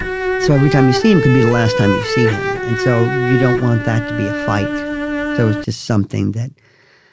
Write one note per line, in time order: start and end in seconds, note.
0.00 0.50 F#4
0.51 1.01 G4
1.01 1.51 A4
1.51 2.03 B4
2.03 2.29 A4
2.32 2.56 G4
2.56 3.59 F#4
3.59 5.64 D4